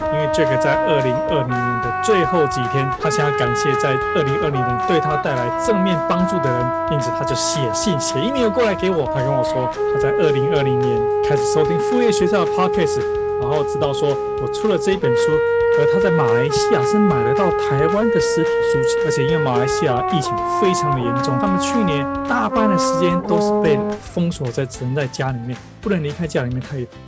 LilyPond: \new Staff \with { instrumentName = "trombone" } { \time 4/4 \tempo 4 = 80 dis'2 fis'2 | gis'2 fis'4 e'4~ | e'1 | dis'4 gis'2.~ |
gis'1 | ais'2 gis'2 | ais'2 gis'8 fis'8 f'4 | cis'2 c'4 gis4 | }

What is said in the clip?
因为 Jack 在二零二零年的最后几天，他想要感谢在二零二零年对他带来正面帮助的人，因此他就写信写 email 过来给我。他跟我说，他在二零二零年开始收听副业学校的 Podcast。然后知道说我出了这一本书，而他在马来西亚是买得到台湾的实体书籍，而且因为马来西亚疫情非常的严重，他们去年大半的时间都是被封锁在，只能在家里面，不能离开家里面太远。